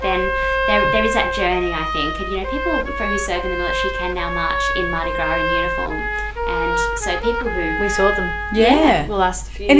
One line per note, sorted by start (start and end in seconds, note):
0.00 1.50 C5
1.50 2.37 D#5
2.43 2.84 C5
2.84 3.28 C#5
3.32 4.16 C5
4.16 5.01 C#5
5.01 5.89 C5
5.89 6.32 G#4
6.35 7.00 A#4
7.00 7.21 G#4
7.21 7.43 A#4
7.44 8.75 G#4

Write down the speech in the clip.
then there there is that journey, I think, and you know people for- who serve in the military can now march in Mardi Gras in uniform. And so people who We saw them. Yeah. The last few And